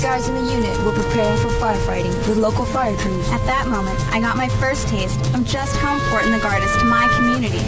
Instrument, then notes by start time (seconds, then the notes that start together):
oboe
0.00 A#4
2.60 C5
5.64 C#5
6.50 D5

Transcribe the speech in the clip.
Guys in the unit were preparing for firefighting with local fire crews. At that moment, I got my first taste of just how important the Guard is to my community.